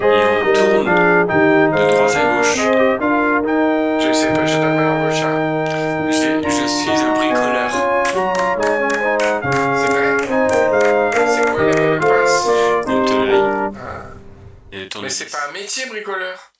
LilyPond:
<<
  \new Staff \with { instrumentName = "trumpet" } { \time 4/4 \tempo 4 = 140 dis''2 f''4 g''4 | f''2 dis''4 f''4 | g''1~ | g''2. ais''4~ |
ais''4 gis''2 ais''4 | gis''4. fis''8 f''2 | gis''8 g''8 f''2 dis''4 | f''4 d''4 c''4 ais'4 | }
  \new Staff \with { instrumentName = "horn" } { \time 4/4 c''4 ais'4 gis'4 g'4 | c''4 ais'4 c''4 ais'4~ | ais'1~ | ais'1 |
dis''2 cis''2~ | cis''4 c''4 gis'2 | c''2 ais'2 | c''4 ais'4 g'2 | }
  \new Staff \with { instrumentName = "trombone" } { \time 4/4 gis'4 dis'4 d'4 dis'4~ | dis'4 d'4 gis'8 g'8 f'4 | dis'1~ | dis'2. f'4 |
fis'2 f'4 fis'8 f'8 | dis'8 cis'8 dis'4 cis'2 | dis'2 d'4 g'4 | f'2 dis'4 d'4 | }
  \new Staff \with { instrumentName = "tuba" } { \time 4/4 gis4 g4 f4 dis4 | gis4 ais4 c'4 d'4 | dis'2 dis2~ | dis2 dis'4 d'4 |
dis'4 b4 cis'4 fis4 | gis2 cis4 cis'4 | c'8 ais8 gis4 ais4 dis4 | a4 ais4 c'4 g4 | }
>>